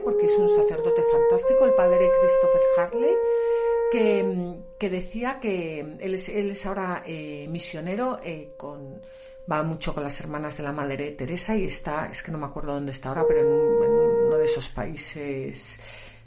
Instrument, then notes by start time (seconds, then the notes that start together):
horn
0.00 G#4
0.74 A#4
1.42 C5
2.91 A#4
4.37 C5
13.17 A#4